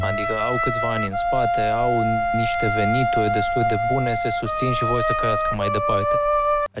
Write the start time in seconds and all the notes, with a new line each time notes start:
0.00 E5
1.11 F5
4.43 D#5
5.58 D5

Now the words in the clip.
Adică au câțiva ani în spate, au niște venituri destul de bune, se susțin și vor să crească mai departe. La